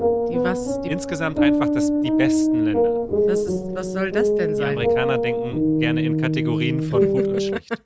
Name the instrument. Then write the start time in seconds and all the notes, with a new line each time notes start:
tuba
0.00 A#3
0.33 B3
0.65 C#4
1.36 D4
2.04 D#4
2.73 A#3
3.11 G#3
3.46 F#3
4.11 G#3
4.82 A#3
5.52 D#3
6.92 G3